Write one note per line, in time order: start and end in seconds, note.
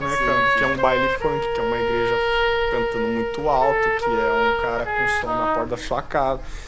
0.00 0.77 C#5
0.77 1.18 C5
1.20 3.60 A#4
3.60 4.01 A4
4.01 4.82 A#4
4.85 5.25 G#4
5.25 5.65 D#4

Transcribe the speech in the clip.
né, Sim, cara? sim. Que é um baile funk, que é uma igreja cantando muito alto, que é um cara com som na porta da sua casa.